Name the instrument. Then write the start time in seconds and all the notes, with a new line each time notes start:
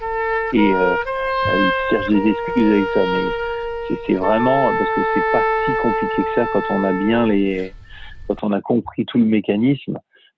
oboe
0.00 A4
0.56 A#4
1.05 C5
2.12 A#4
4.21 A4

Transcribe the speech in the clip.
et euh, euh, ils cherchent des excuses avec ça. Mais c'est vraiment parce que c'est pas si compliqué que ça quand on a bien les, quand on a compris tout le mécanisme.